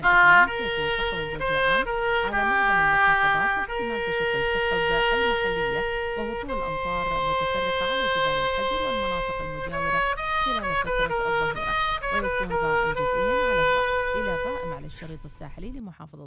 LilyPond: \new Staff \with { instrumentName = "oboe" } { \time 4/4 \tempo 4 = 130 f'4 ais'2 c''4 | ais'4 g'2. | ais'1~ | ais'2 c''2~ |
c''1~ | c''4 cis''4 dis''4 cis''8 b'8 | ais'4 dis''4 cis''8 b'8 ais'4 | b'1 | }